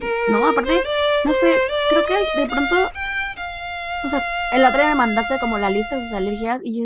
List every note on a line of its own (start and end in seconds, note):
0.01 0.63 A#4
0.64 0.84 C5
0.84 1.26 D5
1.27 1.68 C5
1.68 2.05 D5
2.05 2.47 D#5
2.49 2.90 F5
2.94 3.36 G5
3.36 6.47 F5